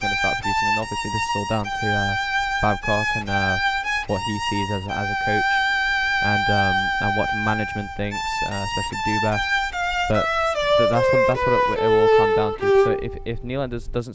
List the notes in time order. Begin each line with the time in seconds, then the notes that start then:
0.01 G5
0.42 A5
0.81 A#5
1.64 G5
2.82 G#5
3.27 G5
3.84 G#5
4.09 A#5
4.88 G5
8.10 A5
8.51 A#5
8.92 A5
9.31 G5
9.72 F5
10.14 E5
10.55 D5
10.93 C5
11.35 B4
11.76 A4
12.60 G4